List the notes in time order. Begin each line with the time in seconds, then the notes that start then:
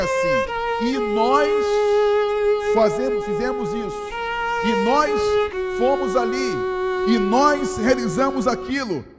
0.01 C5
0.46 A#4
0.92 G#4
4.11 A#4
5.05 G#4
5.52 F#4